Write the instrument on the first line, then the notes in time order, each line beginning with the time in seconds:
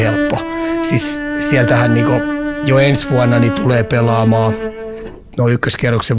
cello
0.00 D4
0.36 E4
0.99 D4
3.02 C#4
3.70 A3